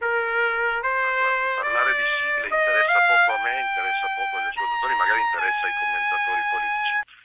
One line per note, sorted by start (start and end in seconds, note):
0.01 0.83 A#4
0.83 1.63 C5
1.63 2.45 D5
2.50 2.88 D#5
2.88 3.29 F5
3.29 4.53 G5
4.56 5.38 A#5
5.38 7.03 G#5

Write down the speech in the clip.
Ma guardi, parlare di sigle interessa poco a me, interessa poco agli ascoltatori, magari interessa ai commentatori politici.